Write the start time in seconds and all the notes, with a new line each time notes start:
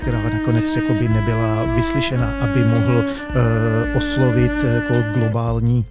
0.00 D#4
1.04 E4
2.14 C#4
3.17 D4